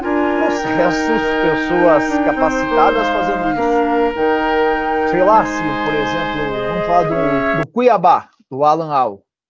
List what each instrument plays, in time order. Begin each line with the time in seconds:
0.00 bassoon D4, clarinet F4, oboe A#4, flute G#5
0.57 clarinet D#4, bassoon D#4, flute G5
1.20 bassoon D#3
1.78 bassoon D#4
2.08 bassoon D4
2.35 bassoon C4, oboe C5
2.69 bassoon A#3
2.93 bassoon G#3, flute F5
3.54 bassoon A#3, clarinet D4, oboe A#4
4.15 bassoon D#3, clarinet D#4, flute G5
5.31 bassoon G#3, oboe C5, flute G#5
6.50 clarinet G#4, flute D#5
7.09 bassoon C#4, oboe C#5, flute E5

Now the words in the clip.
processos, pessoas capacitadas fazendo isso. Sei lá, se, por exemplo, vamos falar do, do Cuiabá, do Alan Al